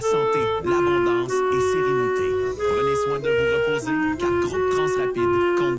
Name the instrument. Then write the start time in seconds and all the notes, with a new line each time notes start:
clarinet
0.00 A4
0.63 F4
1.26 F#4
2.56 G#4
3.22 A#4
3.82 D#4
4.17 F4
4.50 F#4
5.13 F4